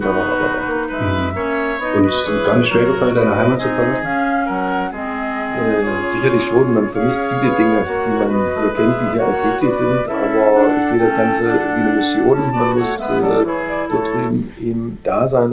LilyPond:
<<
  \new Staff \with { instrumentName = "flute" } { \time 4/4 \tempo 4 = 134 b'2 e''2 | dis''4 cis''2 dis''4~ | dis''4 f''4 fis''4 dis''4~ | dis''4 cis''2~ cis''8 f''8~ |
f''4. fis''4 dis''4 e''8~ | e''8 fis''4 d''4 e''4 fis''8~ | fis''8 g''4 fis''2 a''8~ | a''8 fis''8 e''8 d''8 cis''8 d''8 cis''4 | }
  \new Staff \with { instrumentName = "oboe" } { \time 4/4 fis'2 b'4 cis''4~ | cis''8 b'4. ais'4 b'4 | gis'2 ais'4 gis'4~ | gis'2.~ gis'8 cis''8~ |
cis''2~ cis''8 b'4.~ | b'8 cis''4 b'4 a'4.~ | a'1 | d''8 cis''8 b'8 a'8 gis'4 a'4 | }
  \new Staff \with { instrumentName = "clarinet" } { \time 4/4 dis'2. cis'4 | dis'8 fis'8 gis'4 fis'2 | dis'4 cis'2 c'4~ | c'4 f'2~ f'8 gis'8~ |
gis'4. fis'2 gis'8~ | gis'8 fis'2 e'4 d'8~ | d'8 cis'4 d'2 e'8 | fis'4 b4 e'2 | }
  \new Staff \with { instrumentName = "bassoon" } { \time 4/4 b4. ais8 gis4 ais4 | b4 e4 fis4 b4 | c'4 cis'4 fis4 gis4~ | gis4 cis2~ cis8 cis'8~ |
cis'8 b4 ais4 b8 a8 gis8~ | gis8 ais4 b4 cis'4 d'8~ | d'8 a4 d'2 cis'8 | b8 a8 gis8 fis8 e4 a4 | }
>>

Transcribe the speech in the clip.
dann auch abarbeitet. Mhm. Und gar nicht schwer gefallen, deine Heimat zu verlassen? Äh, sicherlich schon, man vermisst viele Dinge, die man hier kennt, die hier alltäglich sind, aber ich sehe das Ganze wie eine Mission. Man muss äh, dort drüben eben da sein,